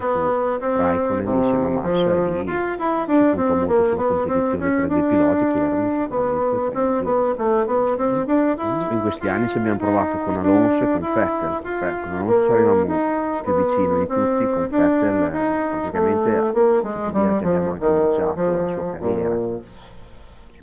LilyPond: \new Staff \with { instrumentName = "bassoon" } { \time 4/4 \tempo 4 = 98 b4 c'4 c4 f4 | f'8 e'8 d'8 c'8 ais8 b8 c'8 cis'8 | d'2 b4 c'8 b8 | a8 b8 c'8 d'8 e'4 f'4 |
dis'4 d'4 e'4 f'4 | ais4 dis'4 b4 c'4 | d'4 dis'4 a4 ais8 gis8 | g8 f8 dis4 f4 ais,4 | }